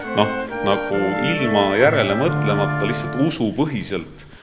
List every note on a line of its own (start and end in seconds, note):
0.00 0.47 A3
0.00 0.48 C4
0.00 0.49 C5
0.00 0.44 F#5
0.49 0.92 A#3
0.49 1.82 D4
0.49 0.91 A#4
0.49 0.92 G5
0.91 1.15 F3
0.91 2.03 A4
0.91 1.37 F5
1.15 1.35 G3
1.35 1.80 A3
1.35 2.26 E5
1.82 2.22 A2
1.82 2.26 C#4
2.05 2.26 G4
2.22 3.33 D3
2.22 3.37 A3
2.22 3.37 F4
2.22 3.37 D5